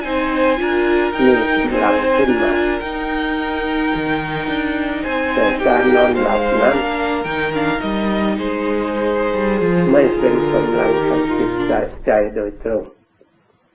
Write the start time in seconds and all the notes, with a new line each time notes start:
0.00 C4 D#4 C5 G#5
0.57 D4 F4 A#4
1.12 D#4 G5
1.69 C4 C5 G#5
2.25 D4 F4 A#4
2.80 D#4 G5
3.95 D#3
4.47 D4
5.03 C4 C5 G#5
5.58 A#3 G4 G5
6.14 G#3 C5 F5
6.68 A#3 D4 A#4
7.23 D#3 D#4 G5
7.54 D4 F5
7.77 G3 D#4 D#5
8.38 G#3 G#4 C5
9.33 G3
9.61 F3 F4
9.90 D#3
10.17 D3 A#4
10.74 D#3 G4
11.01 D#4
11.28 A#2 F4
11.56 D4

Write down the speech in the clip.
มีกำลังขึ้นมาแต่การนอนหลับนั้นไม่เป็นกำลังทางจิตใจใจโดยตรง